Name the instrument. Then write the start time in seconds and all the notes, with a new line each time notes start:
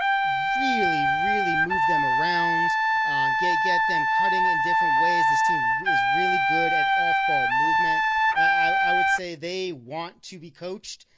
trumpet
0.00 G5
1.69 A5
5.85 G5
7.50 A5
8.35 G5